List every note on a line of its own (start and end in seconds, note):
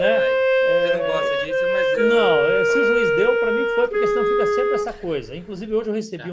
0.00 0.97 C5
0.98 1.46 C#5
1.48 1.96 C5
1.96 3.89 A#4
3.90 4.87 G#4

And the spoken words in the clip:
Né? É... Você não gosta disso, mas eu. Não, é, se o juiz deu, para mim foi, porque senão fica sempre essa coisa. Inclusive, hoje eu recebi tá.